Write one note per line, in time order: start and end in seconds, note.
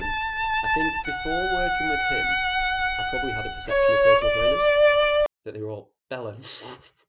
0.00 1.04 A5
1.04 3.67 F#5
3.69 4.21 C#5
4.21 5.26 D5